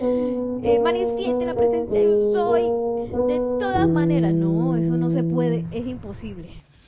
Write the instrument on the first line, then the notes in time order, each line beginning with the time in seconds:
tuba
0.00 B3
0.64 A#3
1.24 B3
1.55 A#3
1.89 G#3
2.46 A#3
3.12 B3
3.74 E3